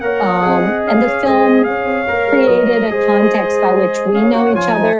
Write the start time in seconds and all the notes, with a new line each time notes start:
0.00 A#3 A#4 C#5 F#5
0.41 C4 G#4 D#5
0.84 C#4 F5
1.04 C#5
1.24 G#3 C5 D#5
1.64 C#4 C#5 F5
1.84 C4
2.07 A#3 A#4
2.26 G#3
2.46 F#3 D#5
2.90 G#3 G#4 C5
4.12 C#4 C#5 F5
4.33 F#4 F#5
4.54 F3 F4 G#5
4.73 D#4 C5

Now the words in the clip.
Um, and the film created a context by which we know each other